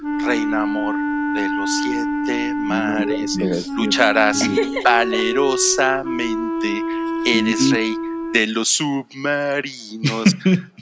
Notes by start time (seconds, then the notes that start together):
0.00 D4
3.63 C#4
4.82 F#4
6.01 E4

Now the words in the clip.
Reina Amor de los siete mares, lucharás valerosamente, eres rey de los submarinos.